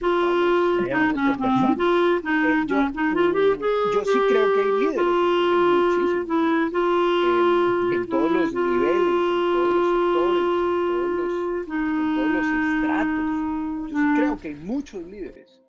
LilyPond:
\new Staff \with { instrumentName = "clarinet" } { \time 4/4 \tempo 4 = 134 f'2 dis'8 cis'8 c'4 | f'4 dis'4 cis'8 dis'8 f'8 g'8 | gis'4 g'2 f'4~ | f'2 e'4 f'4~ |
f'2 e'4 f'4~ | f'1~ | f'2 dis'2~ | dis'2. d'4 | }